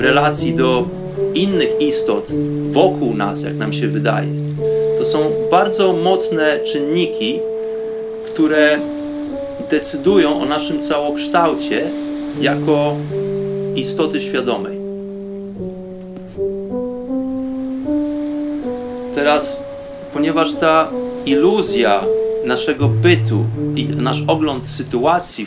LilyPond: \new Staff \with { instrumentName = "tuba" } { \time 4/4 \tempo 4 = 79 d8 e8 fis8 g8 a4 d4~ | d2 a2~ | a2.~ a16 d'8.~ | d'16 cis'4 d'2~ d'8.~ |
d'16 d4 g2~ g8.~ | g8 fis4 g8 b8 c'4 d'8~ | d'8 b4 cis'4 d'8 cis'8 b8 | a8 g8 a4 a,4 d4 | }